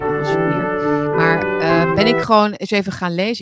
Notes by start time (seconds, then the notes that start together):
0.00 D3 D4 F#4 A4
0.25 E3 G4
0.54 F#3 A4
0.82 D3
1.11 G3 B4
1.40 F#3 G4
1.67 E3 C4 C5
1.97 B3 E5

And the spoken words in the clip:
Dat was het meer. Maar uh, ben ik gewoon eens even gaan lezen.